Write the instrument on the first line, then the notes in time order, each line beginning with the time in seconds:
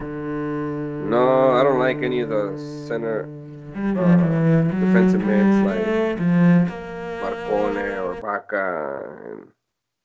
cello
0.00 D3
3.75 G3
3.99 F3
4.22 E3
4.72 F#3
5.23 G3
5.69 A3
6.18 F3
6.68 A#3